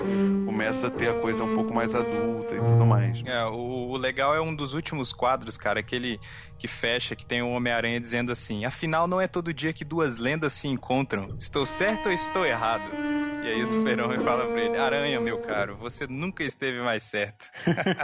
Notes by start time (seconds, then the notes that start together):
0.00 G3
0.61 C4
0.99 A#3
1.30 A3
1.96 A#3
2.58 A#2
3.23 D#3
11.61 D#4
12.90 D4
13.52 A3
14.21 A#3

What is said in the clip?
Uhum. Começa a ter a coisa um pouco mais adulta e tudo mais. Né? É, o, o, legal é um dos últimos quadros, cara, aquele que fecha, que tem o Homem-Aranha dizendo assim: afinal, não é todo dia que duas lendas se encontram. Estou certo ou estou errado? E aí o super-homem fala pra ele: Aranha, meu caro, você nunca esteve mais certo.